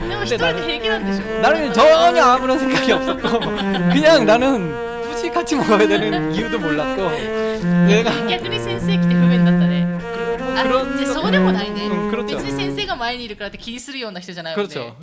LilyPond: \new Staff \with { instrumentName = "cello" } { \time 4/4 \tempo 4 = 150 ais,4 ais4 a8 g8 a4 | ais4 b4 c'2 | ais8 gis8 g8 f8 dis4 ais4~ | ais2 dis'4 dis4 |
dis'8 d'8 c'8 ais8 a4 f4 | ais4 ais,4 f2~ | f4 ais4 c'4 cis'4 | fis4 gis2 cis4 | }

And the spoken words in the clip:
でも一人で平気なんでしょ 나는 전혀 아무런 생각이 없었고 그냥 나는 굳이 같이 먹어야 되는 이유도 몰랐고 내가 逆に先生来て不便だったね 그, 뭐 あ 그런 じゃあ 것도- そうでもないね、 응, 그렇죠. 別に先生が前にいるからって気にするような人じゃないもんね 그렇죠.